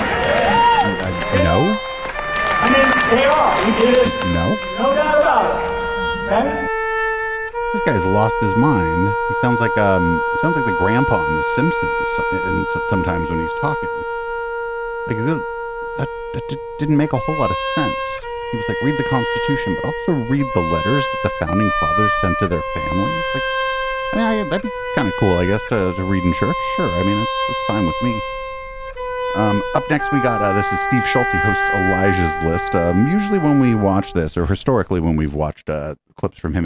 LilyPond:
\new Staff \with { instrumentName = "oboe" } { \time 4/4 \tempo 4 = 56 ais'4 c''4 d''4 c''4~ | c''4 ais'4 a'4 ais'4~ | ais'1~ | ais'1 |
c''4 ais'2 c''4 | d''4 c''2 b'4 | c''2. b'4 | g'1 | }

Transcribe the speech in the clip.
Uh, no, I mean, they are. We did this, no. no doubt about it. Okay? This guy's lost his mind. He sounds like um he sounds like the grandpa on The Simpsons, and sometimes when he's talking, like that that didn't make a whole lot of sense. He was like, read the Constitution, but also read the letters that the founding fathers sent to their families. Like, I mean, I, that'd be kind of cool, I guess, to, to read in church. Sure, I mean, it's that's fine with me. Um, up next, we got uh, this is Steve Schultz. He hosts Elijah's List. Um, usually, when we watch this, or historically when we've watched uh, clips from him,